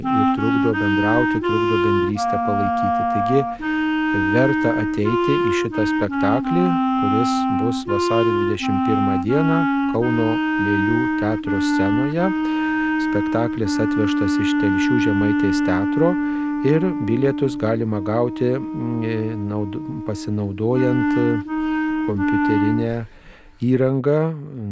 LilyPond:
\new Staff \with { instrumentName = "clarinet" } { \time 4/4 \tempo 4 = 84 c'8 cis'8 dis'4 f'4 ais4~ | ais4 dis'2 f'4 | dis'8 cis'8 c'2 f'4 | c'4 cis'4 dis'2 |
d'4 dis'2 d'4~ | d'1~ | d'4 dis'2.~ | dis'4 d'4 dis'4 d'4 | }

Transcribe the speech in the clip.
ir trukdo bendrauti, trukdo bendrystę palaikyti. Taigi verta ateiti į šitą spektaklį, kuris bus vasario 21 dieną Kauno Lėlių teatro scenoje spektaklis atvežtas iš Telšių žemaitės teatro ir bilietus galima gauti mm, pasinaudojant kompiuterinę įrangą,